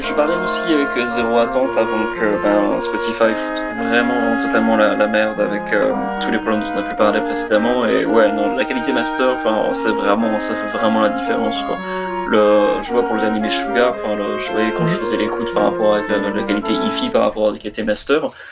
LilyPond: <<
  \new Staff \with { instrumentName = "flute" } { \time 4/4 \tempo 4 = 112 c''2 ais'8 c''8 cis''4 | c''4 cis''4 dis''4 f''4~ | f''2 gis''4 fis''4 | f''2 dis''4 f''4 |
g''2~ g''16 ais''8. dis''4 | f''2 ais''4 gis''4 | fis''4 f''4 dis''4 f''8 dis''8 | cis''4 c''4 ais'4 a'4 | }
  \new Staff \with { instrumentName = "oboe" } { \time 4/4 f'2. ais'4 | a'4 ais'4 gis'2~ | gis'2. ais'4 | b'4 ais'8 gis'8 g'8 dis'8 ais'4~ |
ais'2. gis'4~ | gis'4 cis''2 c''4 | ais'4 gis'8 ais'8 c''2~ | c''8 ais'4 a'4 g'16 f'16 e'4 | }
  \new Staff \with { instrumentName = "clarinet" } { \time 4/4 a2 ais4 f'4~ | f'2 dis'4 cis'4~ | cis'2 gis4 ais8 dis'8~ | dis'4 d'4 dis'8 gis'8 d'4 |
dis'2 cis'4 dis'4 | cis'2 fis'8 f'8 dis'4 | cis'8 dis'8 f'8 g'8 gis'8 fis'8 f'4~ | f'4.~ f'16 dis'16 d'8 e'16 d'16 cis'4 | }
  \new Staff \with { instrumentName = "bassoon" } { \time 4/4 dis2 cis8 c8 ais,4 | f4 ais4 c'4 cis'4~ | cis'2 f4 g4 | gis4 ais4 c'4 ais4 |
dis'2 ais4 c'4 | cis'8 c'8 ais8 gis8 fis4 gis4 | ais8 c'8 cis'4 gis4 a4 | ais4 f4 g4 a4 | }
>>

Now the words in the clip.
je parlais aussi avec euh, Zéro Attente avant que ben, Spotify foute vraiment, vraiment totalement la, la merde avec euh, tous les problèmes dont on a pu parler précédemment. Et ouais, non, la qualité master, enfin, c'est vraiment, ça fait vraiment la différence, quoi. Le, je vois pour les animés Sugar, enfin, le- je voyais quand je Mhm. faisais l'écoute par rapport à la, qualité IFI, par rapport à la qualité master,